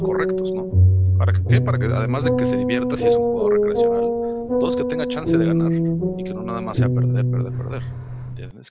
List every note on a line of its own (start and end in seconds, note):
0.00 0.71 F#3
0.71 1.46 F#2
1.48 2.22 B2
2.22 2.97 B3
3.01 3.37 A#3
3.37 3.74 G#3
3.74 4.49 A#3
4.49 5.24 B3
5.25 5.99 E3
5.99 6.74 F#3
6.76 7.51 B2